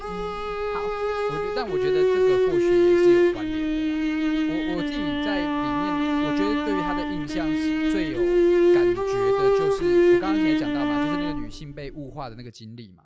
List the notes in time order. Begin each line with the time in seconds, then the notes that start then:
0.00 G#4
1.68 F#4
2.50 F4
3.34 D#4
4.77 D4
7.29 D#4
8.15 F4
8.95 G4
9.81 F4
10.22 D#4
10.62 D4